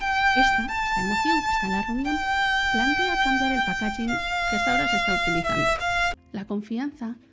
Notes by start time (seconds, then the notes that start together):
0.00 G5
0.67 A5
2.04 G5
4.07 F5
5.43 E5
5.80 F5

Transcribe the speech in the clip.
esta, esta emoción que está en la reunión, plantea cambiar el packaging que hasta ahora se está utilizando. La confianza